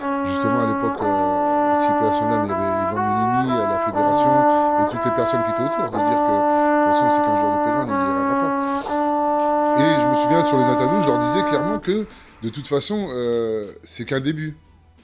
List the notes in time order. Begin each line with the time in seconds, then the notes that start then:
0.00 C#4
1.02 D4
2.48 E4
2.95 F#4
3.47 E4
3.93 D4
4.92 E4
5.96 D4
7.86 C#4
8.88 D4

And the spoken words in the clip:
justement à l'époque euh, aussi personnes-là, mais il y avait Yvan Minimi, la fédération et toutes les personnes qui étaient autour, de dire que de toute façon c'est qu'un joueur de playground, il n'y arrivera pas. Et je me souviens sur les interviews, je leur disais clairement que de toute façon euh, c'est qu'un début.